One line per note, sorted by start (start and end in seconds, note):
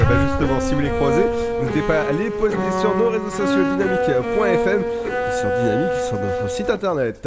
0.00 0.41 C#4
0.45 0.83 C4
0.83 1.68 A#3
1.68 2.53 G#3
2.55 3.38 F#3
3.38 3.81 C#4
3.83 4.21 B3
4.21 5.06 A#3
5.08 6.76 B3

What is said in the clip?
Bah justement, si vous les croisez, n'hésitez pas à les poster sur nos réseaux sociaux dynamique.fm et sur Dynamique sur notre site internet.